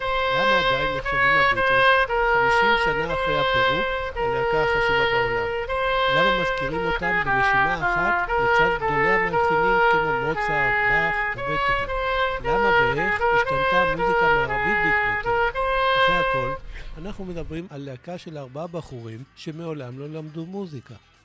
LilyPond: \new Staff \with { instrumentName = "oboe" } { \time 4/4 \tempo 4 = 116 c''2 cis''4 c''4 | ais'2 c''2 | ais'2. c''4~ | c''4 ais'8 gis'8 g'4 f'4 |
ais'4 a'4 ais'2 | gis'2 cis''4 c''4 | ais'4 gis'8 ais'8 c''4 ais'4 | gis'4. ais'8 c''2 | }